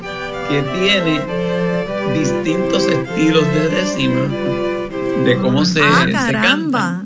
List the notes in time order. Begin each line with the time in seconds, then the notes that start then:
0.00 B3 G4 D5 G5
0.32 F5
0.66 C4 E5
0.94 A4 C5
1.11 A#4
1.25 F3 A4 D5
1.85 G3 G4 B4
2.18 F4
2.44 C3 E4 G4 C5
3.04 F3 A4 C5 F5
3.39 E5
3.66 G3 D4 D5
3.98 E4 C5
4.28 F4 B4 D5
4.89 C3 E4 G4 C5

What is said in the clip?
que tiene distintos estilos de décima de cómo se, ah, se caramba.